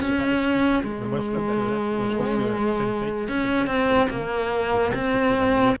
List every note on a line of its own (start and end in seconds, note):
0.00 0.82 C#4
0.83 3.28 G#3
3.28 3.67 C#4
3.67 4.08 C4
4.10 4.92 A#3
4.94 5.76 C4